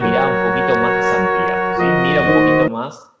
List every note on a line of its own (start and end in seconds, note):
0.00 1.76 F#3
0.00 2.67 F#4
0.00 2.23 A#4
0.00 1.78 C#5
1.76 2.21 F3
1.76 2.68 D#5
2.24 2.68 D#3
2.24 2.68 C5